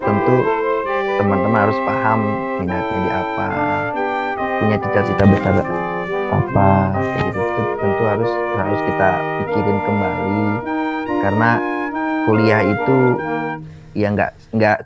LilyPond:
<<
  \new Staff \with { instrumentName = "trumpet" } { \time 4/4 \tempo 4 = 141 c''2 d''4 e''4~ | e''2~ e''16 g''4.~ g''16~ | g''16 f''4 g''4 dis''4 d''8.~ | d''16 dis''8 f''8 d''2 c''8.~ |
c''16 dis''4 d''4 dis''4 d''8.~ | d''16 dis''2 f''4.~ f''16~ | f''4 g''4 ais''4 gis''4 | g''4 f''2 g''4 | }
  \new Staff \with { instrumentName = "saxophone" } { \time 4/4 g'4 a'8 c''4 b'8 c''4~ | c''2~ c''16 a'4.~ a'16~ | a'4~ a'16 g'2~ g'8.~ | g'4~ g'16 gis'4 g'8 f'8 dis'8.~ |
dis'16 g'8 gis'8 ais'2~ ais'8.~ | ais'1~ | ais'1~ | ais'4 c''4 ais'2 | }
  \new Staff \with { instrumentName = "saxophone" } { \time 4/4 e'2 g'2~ | g'2~ g'16 e'4.~ e'16~ | e'16 d'2 c'4 b8.~ | b16 c'2 b4 g8.~ |
g16 c'4 f'4 g'4 f'8.~ | f'16 g'2 d'4.~ d'16~ | d'4 dis'4 f'8 dis'8 f'4 | dis'4. d'16 c'16 d'4 ais4 | }
  \new Staff \with { instrumentName = "tuba" } { \time 4/4 c'8 b8 a4 g4 c'4~ | c'2~ c'16 cis'4.~ cis'16~ | cis'16 d'4 b4 c'4 g8 f16~ | f16 dis4 f4 g4 c8.~ |
c16 c'4 ais8 gis8 g8 gis8 ais8.~ | ais16 dis2 ais4.~ ais16~ | ais4 dis'4 d'2 | dis'4 gis4 ais4 dis4 | }
>>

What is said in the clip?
tentu teman-teman harus paham minatnya di apa, punya cita-cita besar apa kayak gitu. Itu tentu harus harus kita pikirin kembali. Karena kuliah itu ya nggak nggak